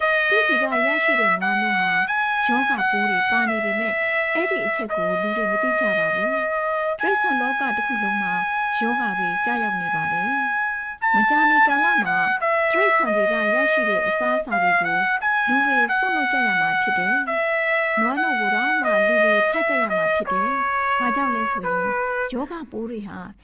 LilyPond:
\new Staff \with { instrumentName = "trumpet" } { \time 4/4 \tempo 4 = 86 dis''4 e''4 fis''4 gis''4 | fis''4 e''2 dis''4~ | dis''2 gis''2~ | gis''2.~ gis''8. a''16~ |
a''8. gis''8 fis''8 e''4 dis''4~ dis''16~ | dis''8. f''8 fis''8 gis''4 fis''4~ fis''16~ | fis''8. e''4~ e''16 fis''4 dis''4 | e''8 dis''8 cis''2 b'4 | }